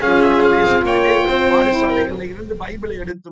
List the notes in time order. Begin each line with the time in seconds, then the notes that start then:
0.00 C#4 F4 G#4 F5
0.22 E5
0.43 F5
0.65 C4
0.83 A#3 C#5 G5
1.26 C4 C5
1.68 E4
1.88 A#4